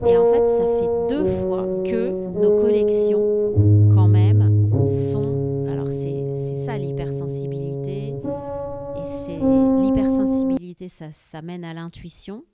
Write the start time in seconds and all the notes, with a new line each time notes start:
0.01 A#3
1.17 F#3
2.34 G#3
3.55 G#2
4.72 C#3
8.24 C#4
9.40 C4